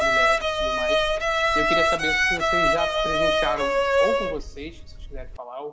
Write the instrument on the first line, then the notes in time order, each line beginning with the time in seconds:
violin
0.00 E5
0.41 D#5
1.20 E5
1.99 F#5
2.40 E5
2.77 D#5
3.57 C#5